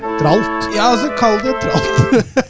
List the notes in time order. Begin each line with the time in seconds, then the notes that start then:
0.00 A3 E4 A4 C#5
0.70 G#3 B4 E5
1.07 B4 D5
1.43 A3 A4 C5
1.80 G4